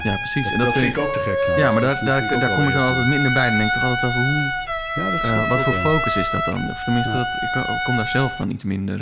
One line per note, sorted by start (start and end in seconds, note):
0.00 0.94 G#5
0.95 1.87 C#5
1.87 4.67 F#5
4.67 6.54 E5
6.55 8.43 F#5